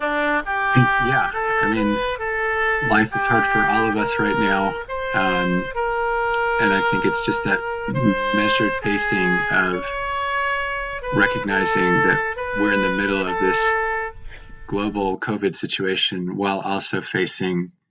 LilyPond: \new Staff \with { instrumentName = "oboe" } { \time 4/4 \tempo 4 = 136 d'4 g'2 a'4 | b'4 a'2 g'4~ | g'4 ais'2 c''4~ | c''4 ais'2.~ |
ais'2 c''2 | gis'2 cis''2~ | cis''4 b'4 a'2 | b'2 a'2 | }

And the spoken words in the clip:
yeah, I mean, life is hard for all of us right now. Um, and I think it's just that measured pacing of recognizing that we're in the middle of this global COVID situation while also facing